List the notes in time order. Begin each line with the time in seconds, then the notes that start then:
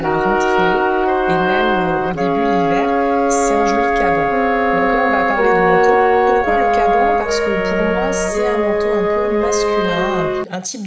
0.00 D#4 F#4 A#4 F#5
1.06 C5
2.13 C#4 G#4 C#5 F5
4.28 C4
5.35 A#3 F#4 F#5
6.42 G#3 G#4 F5
7.24 A#4 D#5
7.53 F#3
8.31 G#3 G#4
9.39 C5
9.92 F#4